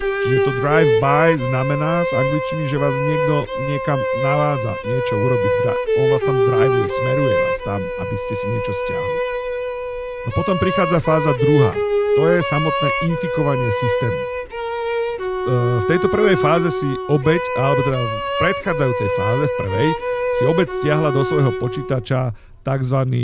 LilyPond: \new Staff \with { instrumentName = "violin" } { \time 4/4 \tempo 4 = 87 g'4 a'8 b'8 c''2 | b'4 c''2 b'4~ | b'8 a'8 g'4 c''4 b'4~ | b'2. cis''4 |
b'8 a'8 gis'4 cis''4 b'4~ | b'4 ais'4 fis'2~ | fis'4 b'4 cis''4 b'4~ | b'8 ais'8 b'4 fis'2 | }